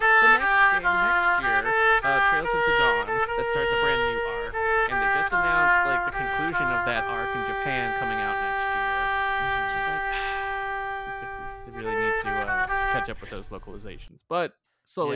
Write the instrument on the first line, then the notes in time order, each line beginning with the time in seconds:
oboe
0.00 A4
0.39 G4
0.83 F4
1.42 G4
1.64 A4
2.01 G4
2.43 A#4
3.06 A4
3.27 A#4
4.52 A4
4.90 G4
5.30 F4
6.12 G4
6.52 F4
6.94 G4
11.83 A4
12.24 G4
12.46 F#4
12.67 G4